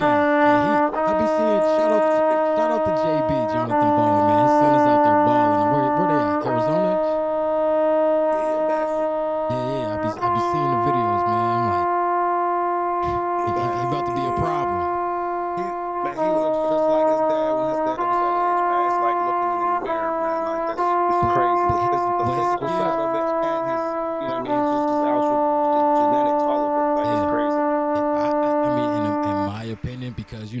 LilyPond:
\new Staff \with { instrumentName = "trombone" } { \time 4/4 \tempo 4 = 65 d'4 dis'2. | d'2. dis'4~ | dis'2. f'4~ | f'1~ |
f'4. dis'2 f'8~ | f'4. e'4 f'4.~ | f'8 e'2 d'4.~ | d'1 | }